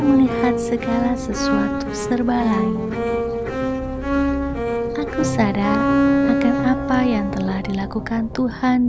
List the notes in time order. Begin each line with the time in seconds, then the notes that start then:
0.00 C4
0.26 A#3
0.79 C4
1.34 C#4
1.86 G#3
2.39 A3
2.93 A#3
3.48 C4
4.01 C#4
4.55 A#3
5.09 C4
5.59 C#4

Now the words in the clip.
melihat segala sesuatu serba lain. Aku sadar akan apa yang telah dilakukan Tuhan